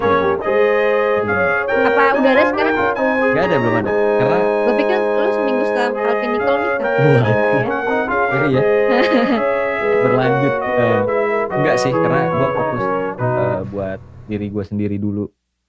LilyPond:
<<
  \new Staff \with { instrumentName = "trumpet" } { \time 4/4 \tempo 4 = 141 cis''4 dis''2 f''4 | g''4 gis''4 g''4 gis''4 | ais''4 gis''2.~ | gis''2 dis''4 f''4 |
g''4 gis''4 fis''4 f''4 | dis''2 e''2 | fis''4 dis''4 e''4 dis''4 | cis''2. b'4 | }
  \new Staff \with { instrumentName = "horn" } { \time 4/4 gis'8 g'8 c''2 cis''4~ | cis''4 c''4 ais'4 c''4 | cis''4 c''2.~ | c''2. cis''4~ |
cis''4 c''4 ais'4 gis'8 ais'8 | c''2 cis''4 b'4 | cis''4 b'4. ais'8 b'4~ | b'2 ais'4 fis'4 | }
  \new Staff \with { instrumentName = "trombone" } { \time 4/4 cis'4 gis'2. | ais'4 dis'8 f'8 g'8 f'8 dis'8 gis'8~ | gis'8 g'8 dis'2.~ | dis'2 gis'2 |
ais'4 dis'4 cis'8 dis'8 f'8 g'8 | gis'1 | fis'2 e'4 fis'4 | gis'8 fis'8 e'8 dis'8 cis'4 dis'4 | }
  \new Staff \with { instrumentName = "tuba" } { \time 4/4 ais4 gis2 cis'4 | c'8 ais8 c'8 d'8 dis'8 cis'8 c'4 | cis'8 dis'8 gis2.~ | gis2. cis'4 |
ais4 gis4 ais8 c'8 cis'4 | gis2 cis'4 gis4 | ais4 b8 ais8 gis4 fis4 | e4 cis4 fis4 b,4 | }
>>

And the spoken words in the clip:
Benar. Itu benar. Apa udah ada sekarang? Nggak ada, belum ada. Karena Gue pikir lu seminggu setelah Halvin nikah lu nikah. wah, Enggak ya? ngeri ya. Berlanjut. Eh, enggak sih, karena gue fokus eh, buat diri gue sendiri dulu.